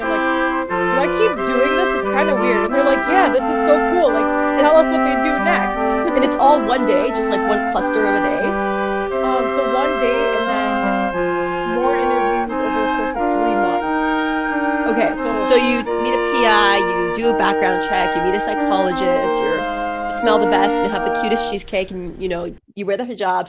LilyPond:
<<
  \new Staff \with { instrumentName = "flute" } { \time 4/4 \tempo 4 = 89 c''4. d''8 e''4 d''4 | e''4 f''4 d''4 e''4 | d''4. e''4. f''8 g''8~ | g''4. e''2 f''8~ |
f''8 gis''4 g''4 gis''4 f''8~ | f''8 g''2 gis''4 ais''8~ | ais''4. g''2~ g''8~ | g''4 f''2 g''4 | }
  \new Staff \with { instrumentName = "oboe" } { \time 4/4 g'4 a'8 b'8 c''4 b'8 a'8 | g'4 a'4 g'2~ | g'2~ g'8 a'4 g'8~ | g'8 b'4 c''2~ c''8~ |
c''4. cis''4 c''4 ais'8~ | ais'2~ ais'8 c''4 d''8~ | d''4. ais'2~ ais'8 | c''2 ais'2 | }
  \new Staff \with { instrumentName = "clarinet" } { \time 4/4 e'4 f'4 g'4. f'8 | e'8 d'8 c'4 d'4 c'4 | b8 c'8 d'8 e'8 d'8 c'4 d'8~ | d'8 g'2. c'8~ |
c'8 f'2 dis'4 f'8~ | f'8 dis'2. f'8~ | f'4. dis'2~ dis'8~ | dis'2 d'4 ais4 | }
  \new Staff \with { instrumentName = "bassoon" } { \time 4/4 c'4 f4 c'4 g4 | c'8 b8 a4 b4 c'4 | g8 a8 b8 c'8 b8 a4 b8~ | b8 g4 c'4. ais8 gis8 |
g8 f4 ais4 c'4 d'8~ | d'8 dis'4 d'4 c'4 ais8~ | ais4. dis4 dis'4 d'8 | c'8 ais8 gis4 ais4 dis4 | }
>>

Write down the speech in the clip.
I'm like, do I keep doing this? It's kind of weird. And they're like, yeah, this is so cool. Like, tell and, us what they do next. and it's all one day, just like one cluster of a day. Um, so one day and then more interviews over the course of three months. Okay. So, so you meet a PI, you do a background check, you meet a psychologist, you're smell the best and have the cutest cheesecake and you know you wear the hijab